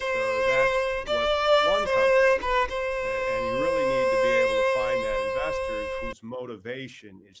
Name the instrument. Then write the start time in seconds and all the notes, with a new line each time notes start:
violin
0.00 C5
1.06 D5
1.85 C5
2.41 B4
2.69 C5